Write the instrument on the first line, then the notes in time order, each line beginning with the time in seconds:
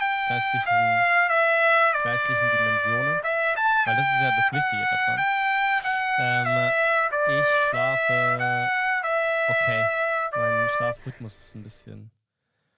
trumpet
0.00 G5
0.66 F5
1.29 E5
1.93 D5
3.23 E5
3.56 A5
3.86 G5
4.52 F#5
5.17 G5
5.84 F#5
6.45 E5
7.11 D5
7.73 E5
8.39 F#5
9.03 E5
10.32 D5